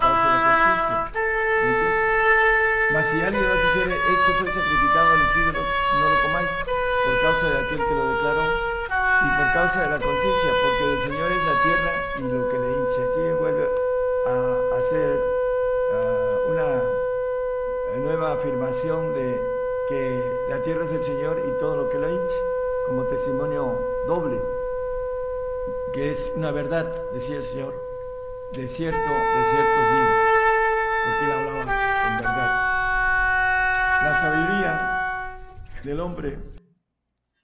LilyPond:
\new Staff \with { instrumentName = "oboe" } { \time 4/4 \tempo 4 = 54 e'4 a'2 b'8 cis''8 | d''4 cis''4 b'4 ais'4 | fis'4 b'4 cis''4 b'4~ | b'1~ |
b'1~ | b'1~ | b'2 a'2~ | a'8 g'8 fis'2. | }